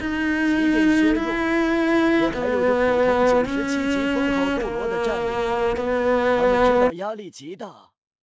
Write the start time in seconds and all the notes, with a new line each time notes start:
0.00 D#4
1.15 E4
2.33 B3
3.45 C#4
4.60 A#3
5.76 B3